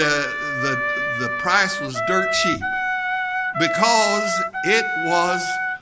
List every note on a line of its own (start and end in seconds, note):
0.00 1.91 D5
1.94 2.58 E5
2.60 3.54 F#5
3.54 4.50 E5
4.52 5.80 F#5